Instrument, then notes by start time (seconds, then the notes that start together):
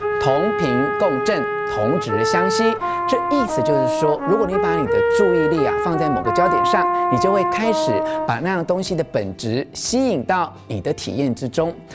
trombone
0.00 G#4
2.08 A4
2.80 F4
3.48 D#4
4.18 C#4
4.51 G#4
4.86 A#4
5.56 G#4
5.92 F#4
6.24 F4
7.62 D#4